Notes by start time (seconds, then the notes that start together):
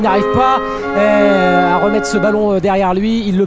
0.00 G#3 C4 G#4 D#5
0.80 C#4 F5